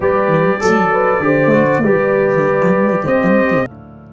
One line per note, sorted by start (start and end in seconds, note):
0.00 0.60 G3
0.00 0.60 G4
0.00 0.59 B4
0.00 3.06 D5
0.60 1.19 F#3
0.60 1.21 A4
0.60 0.92 A4
0.92 1.23 B4
1.19 1.81 D3
1.19 1.52 G4
1.19 1.83 C5
1.52 1.83 F#4
1.83 3.05 G3
1.83 3.66 G4
1.83 3.04 B4
3.04 3.66 C4
3.04 3.65 C5
3.04 3.66 D#5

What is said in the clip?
铭记恢复和安慰的恩典。